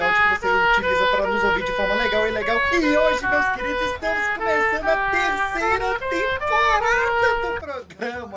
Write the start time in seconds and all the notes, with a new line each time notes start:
0.00 G#4
0.41 A#4
0.82 B4
1.23 A#4
1.60 B4
2.40 C#5
2.82 B4
3.21 F#4
3.58 B4
4.01 G#4
4.39 A4
4.82 G4
5.60 A4
5.78 A#4
6.00 C5
6.40 D5
6.79 A#4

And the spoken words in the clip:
áudio que você utiliza para nos ouvir de forma legal e legal. E hoje, meus queridos, estamos começando a terceira temporada do programa.